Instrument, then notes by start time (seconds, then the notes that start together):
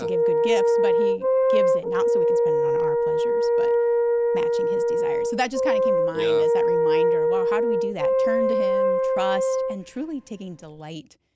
horn
0.00 A#4
1.20 C5
1.82 A#4
5.52 C5
6.14 A#4
7.97 C5